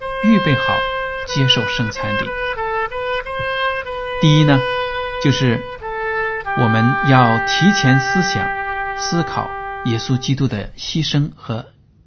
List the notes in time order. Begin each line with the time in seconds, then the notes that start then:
0.00 C5
1.28 B4
1.94 C5
2.25 B4
2.56 A4
2.90 B4
3.25 C5
3.84 B4
5.81 A4
6.44 G4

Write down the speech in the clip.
预备好接受圣餐礼。第一呢，就是我们要提前思想、思考耶稣基督的牺牲和